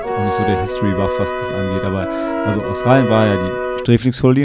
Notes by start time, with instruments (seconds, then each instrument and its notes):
0.00 bassoon A#3, clarinet F#4, oboe C#5, flute F#5
0.65 bassoon B3, oboe B4, flute D#5
1.96 bassoon C#4, clarinet E4, flute E5
2.26 oboe A#4
2.54 bassoon B3, clarinet F#4, oboe B4, flute D#5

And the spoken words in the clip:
jetzt auch nicht so der History-Buff, was das angeht, aber also Australien war ja die Sträflingskolonie